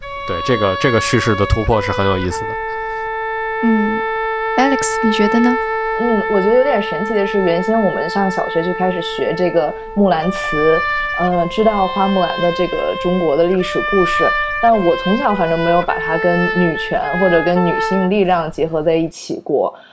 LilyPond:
\new Staff \with { instrumentName = "oboe" } { \time 4/4 \tempo 4 = 106 cis''2. b'4 | a'1~ | a'1~ | a'1~ |
a'2 d''2 | c''1 | d''2 c''4 b'4 | a'2 gis'4 a'4 | }